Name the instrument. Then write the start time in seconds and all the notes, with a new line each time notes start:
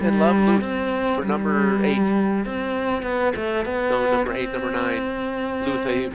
cello
0.00 G3
0.60 C4
1.22 G3
2.45 C4
3.02 B3
3.36 A3
3.65 B3
4.26 C4